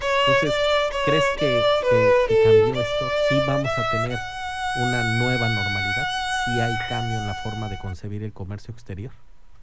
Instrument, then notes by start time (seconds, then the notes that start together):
violin
0.01 C#5
0.45 D5
0.91 C#5
1.38 D5
1.82 B4
2.27 A4
2.74 D5
3.64 E5
4.09 F#5